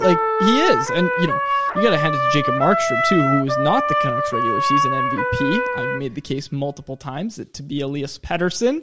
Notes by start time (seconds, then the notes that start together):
0.00 A4
0.87 B4
1.27 C#5
1.75 D5
2.59 E5
3.48 D5
4.32 C#5
5.17 B4